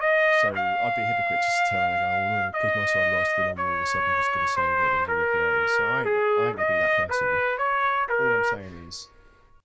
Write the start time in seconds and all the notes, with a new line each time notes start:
0.00 D#5
0.55 F5
2.53 D#5
3.57 C#5
4.56 C5
5.08 A#4
6.04 G#4
6.57 D#5
7.09 B4
7.58 C#5
8.09 A#4